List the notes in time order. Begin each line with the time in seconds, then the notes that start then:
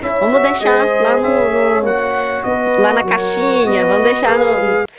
0.00 C#4 E4 C#5 E5
0.32 F#4
0.60 G#3 G#4 C5 D#5
1.23 C#4 C#5 E5
1.81 A#3 F#4 F#5
2.43 B3 B4 D#5
3.02 F#3 A#4 C#5
3.66 B3 B4 D#5
4.24 A#3 G#4 F5
4.55 G#3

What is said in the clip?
Vamos deixar lá no, no lá na caixinha, vamos deixar no,